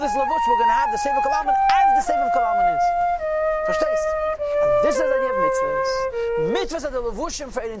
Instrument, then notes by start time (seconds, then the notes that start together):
flute
0.00 G#5
0.27 A#5
0.84 G#5
1.44 G5
2.05 F5
3.18 D#5
4.38 D5
4.94 C5
6.11 A#4